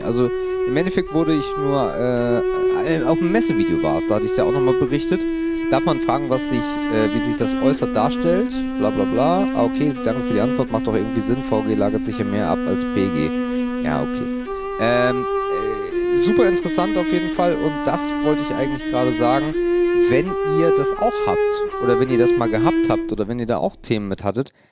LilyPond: \new Staff \with { instrumentName = "viola" } { \time 4/4 \tempo 4 = 83 fis'4. g'4. fis'4 | e'4.~ e'16 fis'4 e'4~ e'16~ | e'8. d'4. c'8 b4 c'16~ | c'4.~ c'16 b4 c'4~ c'16~ |
c'8. b2.~ b16 | g'2 f'4 dis'4 | d'2 dis'4 f'4 | g'4 gis'4 g'8 f'8 e'4 | }